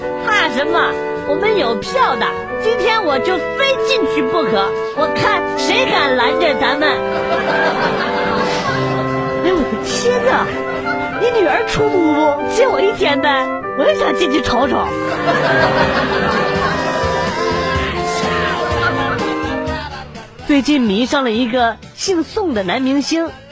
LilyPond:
<<
  \new Staff \with { instrumentName = "trumpet" } { \time 4/4 \tempo 4 = 97 b'2. cis''4 | d''4 e''4 cis''2 | d''4 e''4 fis''4 g''4~ | g''4 f''8 e''2~ e''8 |
d''4 e''8 f''8 g''4 f''4 | g''8 f''8 e''4 d''2 | c''8 d''8 dis''4 d''4 dis''8 d''8 | c''4 f''8 dis''8 d''4 c''8 d''16 dis''16 | }
  \new Staff \with { instrumentName = "horn" } { \time 4/4 fis'2 b'4 ais'4 | b'2 a'2 | g'2 c''2 | b'8 a'8 b'4 g'2~ |
g'2 a'2 | g'4 c''4 b'2 | c''8 b'8 c''4 b'4 c''4 | f'8 g'8 a'4 ais'2 | }
  \new Staff \with { instrumentName = "trombone" } { \time 4/4 d'2. fis'4~ | fis'4 e'2. | d'2 c'8 d'8 e'4 | d'8 c'8 d'4 c'2 |
g4 c'8 d'8 e'4 d'4~ | d'4 e'8 f'8 g'2~ | g'8 f'8 g'2. | c'4 f'2 g'8 dis'8 | }
  \new Staff \with { instrumentName = "tuba" } { \time 4/4 b4 a4 g4 fis4 | b4 gis4 a2 | b4 c'8 b8 a4 g4~ | g2 c4 c'4 |
b4 c'4 cis'4 d'4 | b4 c'4 g2 | dis8 d8 c8 c'8 g4 c'8 ais8 | a8 g8 f4 ais8 c'8 dis'8 c'8 | }
>>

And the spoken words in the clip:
：“怕什么？我们有票的。”今天我就非进去不可，我看谁敢拦着咱们！哎我的天哪！你女儿出租不？借我一天呗，我也想进去瞅瞅。最近迷上了一个姓宋的男明星，